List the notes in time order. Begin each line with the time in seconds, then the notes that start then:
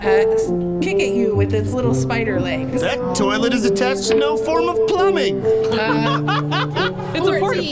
0.03 A3
0.46 F3
0.89 G3
1.33 G2
1.82 C3
2.26 C4
2.71 B3
3.17 C4
3.60 G3
4.05 A3
4.50 A#3
4.72 A3
4.97 G3
5.42 A3
5.84 D3
6.77 F#3
7.21 G3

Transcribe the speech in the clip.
uh, uh, kick at you with its little spider legs. That toilet is attached to no form of plumbing. It's a porta 14.